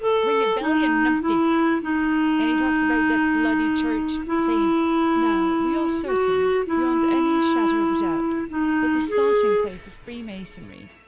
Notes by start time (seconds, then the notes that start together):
0.00 A4
0.61 D#4
1.21 E4
1.82 D#4
4.26 E4
6.04 F#4
6.66 E4
8.48 D#4
9.07 G#4